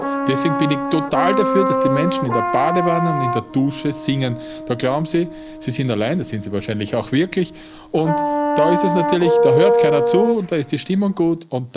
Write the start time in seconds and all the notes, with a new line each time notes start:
0.00 C#4
1.12 C4
2.30 F4
3.41 D#4
8.03 D4
9.22 A#3